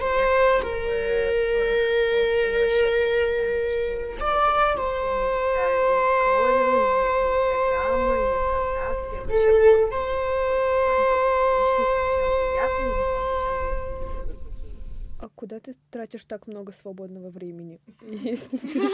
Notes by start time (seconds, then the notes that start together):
0.00 C5
0.62 A#4
4.20 D5
4.76 C5
9.29 A4
9.90 C5